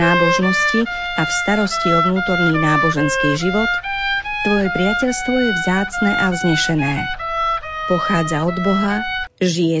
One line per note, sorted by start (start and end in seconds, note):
0.00 0.41 C5
0.41 0.84 D5
0.85 1.69 F5
1.70 2.12 E5
2.15 2.53 F5
2.53 2.95 D5
2.96 3.38 C5
3.39 3.81 F5
3.82 4.23 G5
4.23 4.64 G#5
4.64 5.06 F5
5.06 5.91 F#5
5.92 6.30 F5
6.30 6.73 F#5
6.78 6.95 G#5
6.95 7.16 F#5
7.18 7.60 E5
7.62 8.46 D#5
8.47 8.88 E5
8.88 9.27 F#5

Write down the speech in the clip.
nábožnosti a v starosti o vnútorný náboženský život, tvoje priateľstvo je vzácne a vznešené. Pochádza od Boha, žije